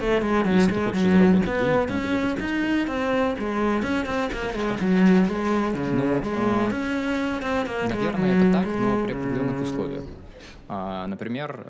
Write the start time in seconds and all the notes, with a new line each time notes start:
0.00 A3
0.21 G#3
0.45 F#3
0.70 G#3
0.93 F#3
1.46 B3
1.88 C#4
2.39 D#4
2.87 C4
3.38 G#3
3.82 C#4
4.05 C4
4.32 A#3
4.54 G#3
4.80 F#3
5.28 G#3
5.74 C#3
6.22 G#3
6.70 C#4
7.42 C4
7.65 A#3
7.91 G#3
8.15 F#3
8.64 G#3
9.10 C#3